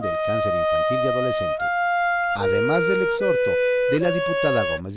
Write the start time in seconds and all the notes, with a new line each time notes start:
0.00 D#5
1.58 F5
2.39 A#4
3.19 B4
4.00 C#5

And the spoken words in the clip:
del cáncer infantil y adolescente. Además del exhorto de la diputada Gómez